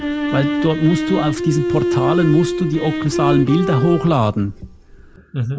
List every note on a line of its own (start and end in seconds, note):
0.00 0.68 D4
0.68 1.35 D#4
1.35 2.73 F4
2.74 3.09 D#4
3.11 3.46 F4
3.47 4.16 G4